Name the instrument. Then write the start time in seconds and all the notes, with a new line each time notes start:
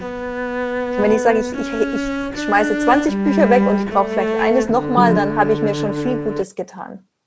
cello
0.00 B3
1.54 C#4
2.34 D4
3.08 G3
3.90 A3
4.68 D3